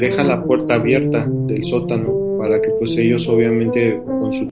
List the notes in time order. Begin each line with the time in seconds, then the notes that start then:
0.03 G3
0.21 F3
0.39 D#3
0.83 D3
1.23 C3
1.61 F3
2.04 G3
2.44 A3
2.84 E3
3.25 A3
3.64 B3
4.06 C4